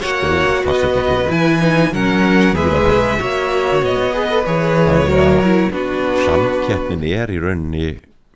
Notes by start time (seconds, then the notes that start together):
0.00 A#3 F#4 C#5 F#5
0.63 B3 B4 D#5
1.28 E3 E4 G#5
1.59 D#4
1.91 F#3 C#4 A#4 F#5
2.53 G#3 G#4 B4 E5
3.18 A#3 F#4 C#5
3.81 B3 D#5
4.13 G#4 B4
4.29 A4
4.45 E3 G#4 C#5
5.06 F#3 F#4 A#4
5.43 E4
5.71 B3 D4 F#4 B4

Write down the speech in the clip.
stór fasteignafjölug stýra ferðinni þannig að samkeppnin er í rauninni